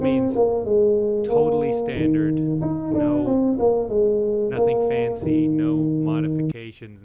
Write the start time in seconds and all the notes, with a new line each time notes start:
0.00 C4
0.35 A#3
0.64 G#3
1.28 A#3
1.95 D#3
2.61 D#4
2.93 D4
3.25 C4
3.59 A#3
3.89 G#3
4.56 A#3
5.21 D#3